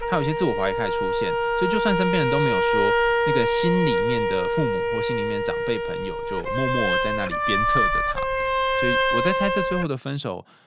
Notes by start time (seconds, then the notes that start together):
0.00 A#4
6.44 C5
7.30 D5
8.15 C5